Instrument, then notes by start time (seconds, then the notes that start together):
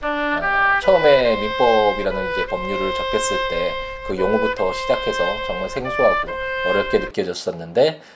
oboe
0.02 D4
0.41 G4
0.82 B4
1.23 C5
2.09 B4
2.47 C5
4.17 B4
4.56 C5
5.84 D5
6.27 C5